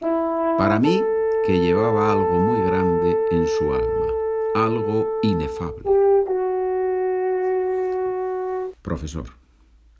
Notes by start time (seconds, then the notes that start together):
0.01 E4
0.83 A4
5.84 G4
6.26 F#4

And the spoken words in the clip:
Para mí, que llevaba algo muy grande en su alma, algo inefable. Profesor,